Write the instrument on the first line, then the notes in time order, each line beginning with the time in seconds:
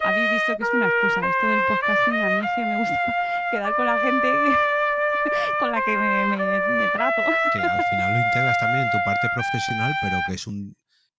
trumpet
0.00 D#5
0.61 A#4
1.21 C5
1.82 D5
2.11 D#5
2.42 F5
3.63 D5
5.75 C5
6.38 D5
6.98 E5
7.58 F5
9.38 G5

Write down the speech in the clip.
Habéis visto que es una excusa. Esto del podcasting, a mí es que me gusta quedar con la gente con la que me, trato. Que al final lo integras también en tu parte profesional, pero que es un,